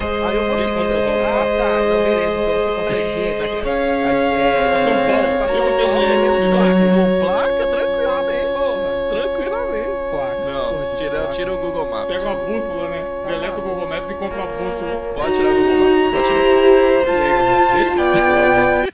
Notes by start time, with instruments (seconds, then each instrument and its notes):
0.00 cello G#3, viola G#4, violin C5 D#5
3.63 cello C#4, violin C#5 F5
4.54 cello C4
5.45 cello A#3, viola F#4, violin A#5
5.94 cello G#3
6.37 cello F#3
7.24 cello C#4, viola F4, violin G#5
14.30 cello A#3
15.21 cello D#4, viola F#4, violin A#5
16.11 cello E4, viola G4, violin C5
17.05 cello F4, viola F4, violin A5
17.96 cello B3, violin D5 G5